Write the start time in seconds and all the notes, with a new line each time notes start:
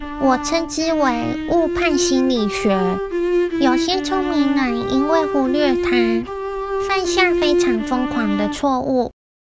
0.00 D4
0.79 D#4
1.57 F4
2.36 G4
3.11 F4
3.50 E4
3.92 D4
4.66 G4
5.44 F4
6.26 G4
7.03 F4
7.78 D4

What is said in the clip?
我称之为误判心理学。有些聪明人因为忽略它，犯下非常疯狂的错误，